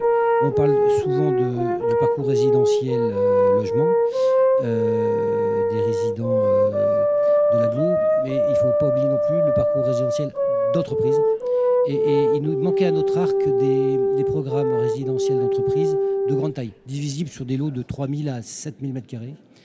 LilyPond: \new Staff \with { instrumentName = "horn" } { \time 4/4 \tempo 4 = 116 ais'4 gis'4 fis'4 f'8 ais'8~ | ais'16 gis'4~ gis'16 ais'8 b'4 ais'4 | c''4 ais'2. | c''4 d''2 dis''4 |
d''1 | cis''4 a'4 b'4 a'4 | g'1 | a'4 g'2. | }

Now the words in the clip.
on parle souvent du parcours résidentiel euh, logement. Euh, des résidents euh, de l'agglo, mais il ne faut pas oublier non plus le parcours résidentiel d'entreprise. Et, il nous manquait à notre arc des, programmes résidentiels d'entreprise de grande taille, divisibles sur des lots de 3000 à 7000 m2.